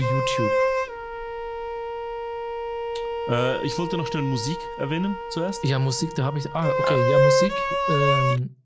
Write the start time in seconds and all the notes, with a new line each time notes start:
0.00 C5
0.88 A#4
6.62 C5
7.49 C#5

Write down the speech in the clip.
YouTube. Äh, ich wollte noch schnell Musik erwähnen zuerst. Ja, Musik, da habe ich. Ah, okay, ja, Musik. Ähm,